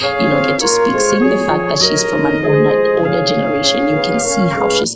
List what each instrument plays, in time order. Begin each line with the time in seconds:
0.00 tuba C#4, trombone G#4, horn C#5, trumpet F5
0.30 tuba C4
0.60 tuba A#3, trombone F4, horn A#4, trumpet C#5
0.93 tuba G#3, horn C5
1.20 tuba F#3, trombone G#4, horn C#5
1.48 tuba F3
1.80 tuba F#3, trombone A#4, trumpet D#5
2.11 tuba D#3
2.42 tuba G#3, trombone G#4, horn C5
3.01 tuba C#3, horn C#5, trumpet F5
3.60 tuba C#4
3.92 tuba B3
4.23 tuba A#3, trombone C#4
4.55 tuba G#3, horn B4